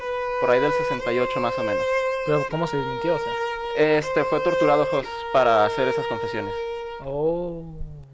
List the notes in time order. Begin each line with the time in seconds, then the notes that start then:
0.00 B4
1.00 C5
2.51 A#4
4.01 C5
5.04 A#4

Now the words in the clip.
por ahí del 68 más o menos. Pero ¿cómo se desmintió? O sea. Este fue torturado Hoss para hacer esas confesiones. Oh.